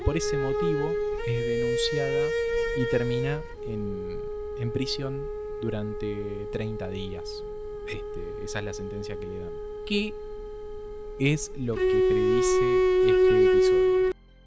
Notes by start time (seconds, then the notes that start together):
0.00 G#4
1.18 A#4
3.53 G#4
11.76 F#4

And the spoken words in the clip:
por ese motivo es denunciada y termina en, prisión durante 30 días. Este, esa es la sentencia que le dan. ¿Qué es lo que predice este episodio?